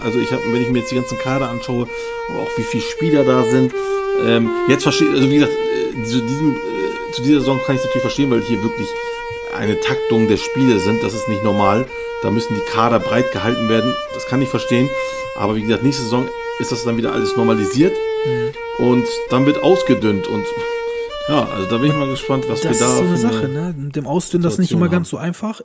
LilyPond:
\new Staff \with { instrumentName = "violin" } { \time 4/4 \tempo 4 = 81 ais'4 c''4. ais'4. | a'4 g'4 f'8 g'8 a'4 | ais'2 c''4 ais'4~ | ais'4 a'4 ais'4 c''4 |
ais'4. c''8 d''4 c''4~ | c''4 ais'2 g'4 | a'4 ais'4 c''4 ais'4~ | ais'8 d''8 cis''4 a'2 | }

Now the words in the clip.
Also ich habe, wenn ich mir jetzt die ganzen Kader anschaue, aber auch wie viele Spieler da sind, ähm, jetzt verstehe, also wie gesagt, äh, zu diesem, äh, zu dieser Saison kann ich es natürlich verstehen, weil hier wirklich eine Taktung der Spiele sind. Das ist nicht normal. Da müssen die Kader breit gehalten werden. Das kann ich verstehen. Aber wie gesagt, nächste Saison ist das dann wieder alles normalisiert und dann wird ausgedünnt und ja, also da bin ich mal gespannt, was Das wir da ist so eine Sache, ne? Mit dem Ausdünnen, das nicht immer ganz so einfach.